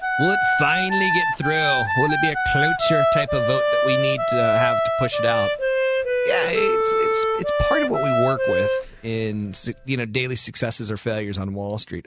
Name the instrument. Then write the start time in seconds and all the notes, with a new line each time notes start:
clarinet
0.00 F#5
0.89 A5
1.41 G5
1.86 A5
2.08 G5
2.33 F#5
2.78 E5
3.27 D5
4.16 E5
5.11 D5
5.58 C5
6.04 B4
6.53 A4
7.43 D5
7.92 E5
8.35 C5